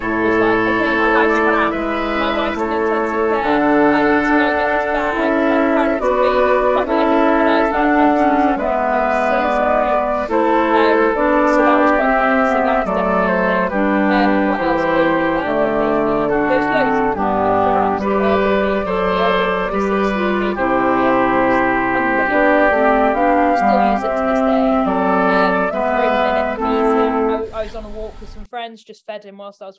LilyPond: <<
  \new Staff \with { instrumentName = "flute" } { \time 4/4 \tempo 4 = 70 cis''4. d''8 e''4 cis''4 | fis''2 e''4 d''4 | e''4 fis''4 e''4 d''4 | c''4 d''4 e''4 d''8 c''8 |
b'4 c''4 d''4 a'4 | g'4 d''2. | c''2 d''4 f''4 | e''4 d''4 e''4 a'4 | }
  \new Staff \with { instrumentName = "oboe" } { \time 4/4 a'2 b'4 a'4~ | a'2. b'4 | a'2 b'2 | a'4. g'4. a'4 |
g'2. fis'4 | d'4 b'4 c''4 b'4 | g'1~ | g'4 a'4 b'4 e'4 | }
  \new Staff \with { instrumentName = "clarinet" } { \time 4/4 e'1 | d'2 e'4 fis'4 | e'4 d'8 cis'8 b2 | e'4 d'4 c'8 b8 a4 |
d'4 e'4 a4 d'8 c'8 | b4 g'4 a'4 g'8 f'8 | e'2 d'8 c'8 d'8 b8 | c'2 b4 c'4 | }
  \new Staff \with { instrumentName = "bassoon" } { \time 4/4 a,4 a4 gis4 a4 | d4 d'4 cis'4 b4 | cis'4 d'4 gis2 | a4 b4 c'4 fis4 |
g4 e4 d2 | g,4 g4 fis4 g4 | c2 b8 a8 b8 g8 | c'4 fis4 gis4 a4 | }
>>